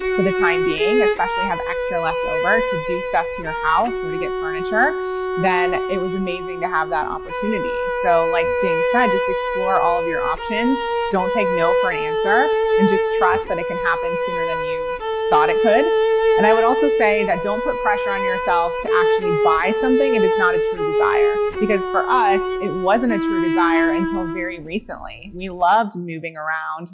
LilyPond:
\new Staff \with { instrumentName = "violin" } { \time 4/4 \tempo 4 = 78 fis'4 gis'8 ais'8 b'2~ | b'8 ais'8 fis'2.~ | fis'4. b'2~ b'8~ | b'4. ais'4 b'4 a'8~ |
a'4. b'2 a'8~ | a'2~ a'8 b'4.~ | b'8 a'8 gis'8 a'4. gis'4 | fis'2 e'2 | }